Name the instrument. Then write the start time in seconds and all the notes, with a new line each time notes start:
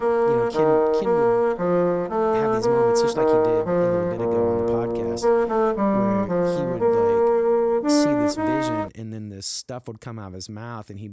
bassoon
0.00 A#3
0.52 D#3
1.03 A#3
1.57 F3
2.09 A3
2.61 A#3
3.14 D#3
3.64 F3
4.16 A#2
5.21 A#3
5.48 A3
5.76 G3
6.27 F3
6.78 A#3
7.82 D4
8.35 D#4